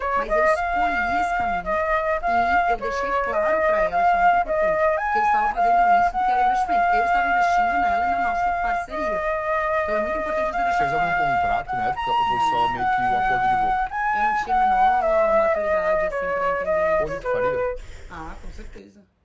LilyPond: \new Staff \with { instrumentName = "flute" } { \time 4/4 \tempo 4 = 108 cis''8 dis''8 f''2 dis''4 | f''4 cis''4 dis''4 f''4 | dis''4 gis''4 f''4 fis''4 | f''1 |
dis''2. f''4~ | f''4 fis''8 ais''4. fis''4~ | fis''4 gis''4 fis''4 e''4 | dis''4 cis''4 dis''8. cis''16 b'4 | }